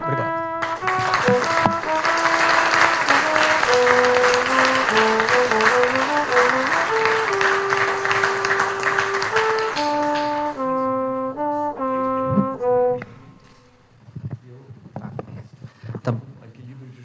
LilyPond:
\new Staff \with { instrumentName = "trombone" } { \time 4/4 \tempo 4 = 148 e'2 fis'4 b8 e'8~ | e'8 dis'8 e'2~ e'8 cis'8 | dis'4 b2 c'4 | a4 b8 a8 b8 c'8 d'8 b8 |
c'8 e'8 a'4 g'2~ | g'2. a'4 | d'2 c'2 | d'4 c'2 b4 | }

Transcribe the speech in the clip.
Obrigado. Tá.